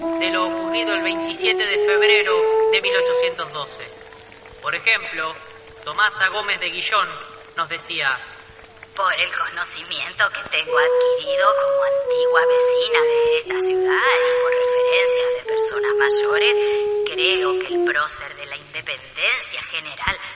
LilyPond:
\new Staff \with { instrumentName = "horn" } { \time 4/4 \tempo 4 = 107 e'2~ e'8 fis'8 gis'4 | a'4 b'4 a'2~ | a'1~ | a'1~ |
a'2. b'4 | cis''4. b'4. ais'4 | fis'4 b'2~ b'8 a'8 | gis'2~ gis'8 fis'4 f'8 | }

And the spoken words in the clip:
de lo ocurrido el 27 de febrero de 1812. Por ejemplo, Tomasa Gómez de Guillón nos decía, por el conocimiento que tengo adquirido como antigua vecina de esta ciudad y por referencias de personas mayores, creo que el prócer de la independencia general,